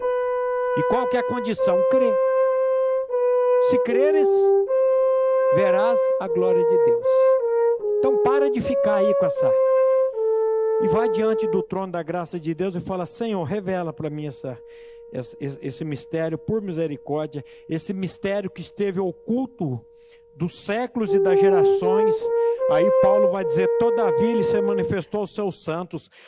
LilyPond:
\new Staff \with { instrumentName = "horn" } { \time 4/4 \tempo 4 = 77 b'2 c''2 | b'4 g'4 c''2 | ais'4 c''8 ais'8 gis'4 cis''4 | c''4 a'2 ais'4~ |
ais'1~ | ais'1~ | ais'2. g'4 | a'8 ais'8 c''4 ais'2 | }